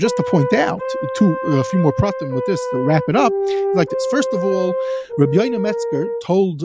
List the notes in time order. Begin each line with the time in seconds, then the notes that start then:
0.02 B4
0.78 C5
2.30 B4
3.13 G4
3.87 C5
5.09 A#4